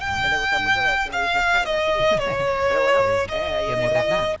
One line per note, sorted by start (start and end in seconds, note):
0.00 1.09 G5
1.12 1.65 F5
1.65 2.19 D#5
2.19 3.28 C#5
3.28 4.36 D#5